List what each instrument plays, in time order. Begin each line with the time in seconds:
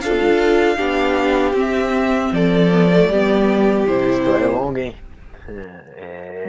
0.00 cello D4, viola F4, violin A4 F5
0.76 cello B3, viola D4, violin G4
1.53 cello C4, viola C4
1.59 violin E5
2.31 cello F3, violin A4 D5
2.71 viola B3
2.93 viola A3
3.08 cello G3, viola B3, violin G4
3.84 cello C3, viola E4, violin C5